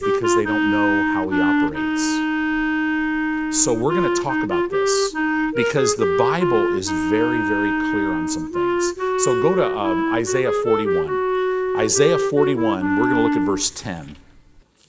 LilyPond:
\new Staff \with { instrumentName = "clarinet" } { \time 4/4 \tempo 4 = 141 g'8 f'8 dis'2 d'4 | dis'1~ | dis'4 f'4 dis'8 f'8 g'4 | dis'4 ais'8 gis'8 g'4 f'4 |
dis'1 | f'4 fis'2 e'4 | fis'8 gis'8 a'8 g'8 fis'2 | g'4 fis'8 e'8 d'2 | }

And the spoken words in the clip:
Because they don't know how he operates. So, we're going to talk about this because the Bible is very, very clear on some things. So, go to uh, Isaiah 41. Isaiah 41, we're going to look at verse 10.